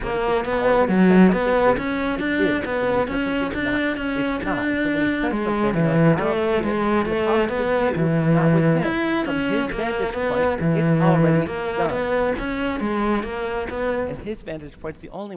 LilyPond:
\new Staff \with { instrumentName = "cello" } { \time 4/4 \tempo 4 = 136 ais4 b4 fis4 b4 | cis'4 d'4 b4 cis'4 | d'4 cis'4 d'2 | gis4 e4 a4 gis4 |
a4 b4 e2 | e'4 cis'4 ais4 b4 | e2 ais4 b4 | cis'4 gis4 ais4 b4 | }